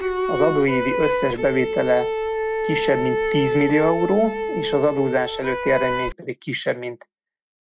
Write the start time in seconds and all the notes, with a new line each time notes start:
0.00 F#4
0.66 B4
1.37 A4
5.42 B4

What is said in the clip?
az adóévi összes bevétele kisebb, mint 10 millió euró, és az adózás előtti eredmény pedig kisebb, mint